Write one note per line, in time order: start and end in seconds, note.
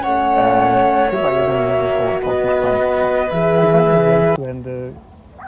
0.00 1.13 A3
0.00 1.09 C#4
0.00 2.20 C#5
0.00 1.10 F#5
1.11 2.21 A#3
1.11 3.31 F#4
1.11 2.20 E5
2.21 3.30 B3
2.21 4.36 B4
2.21 3.30 D#5
3.30 4.36 E3
3.30 4.36 G#4
3.30 4.36 E5